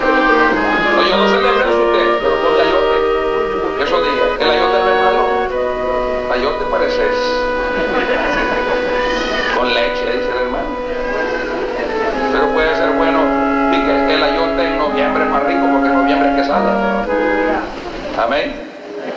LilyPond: <<
  \new Staff \with { instrumentName = "flute" } { \time 4/4 \tempo 4 = 109 c''4. d''8 dis''4 d''4 | dis''1 | fis''2 dis''2 | fis''1~ |
fis''1~ | fis''2 gis''4 e''4~ | e''2. dis''4 | f''2 dis''8 cis''8 b'4 | }
  \new Staff \with { instrumentName = "oboe" } { \time 4/4 g'4 gis'4 ais'8 c''8 ais'4~ | ais'2. b'4 | cis''2 b'2~ | b'1~ |
b'1~ | b'4. a'8 gis'2~ | gis'1~ | gis'2 ais'4 gis'4 | }
  \new Staff \with { instrumentName = "clarinet" } { \time 4/4 dis'4. f'8 g'4 f'4 | g'2. gis'4 | fis'1 | dis'1~ |
dis'1~ | dis'2. cis'4~ | cis'2. c'4 | cis'2 ais4 dis'4 | }
  \new Staff \with { instrumentName = "bassoon" } { \time 4/4 c'8 ais8 gis4 g8 gis8 ais4 | dis2. b4 | ais2 b2~ | b1~ |
b1~ | b2 c'4 cis'4~ | cis'4 cis2 gis4 | cis'2 g4 gis4 | }
>>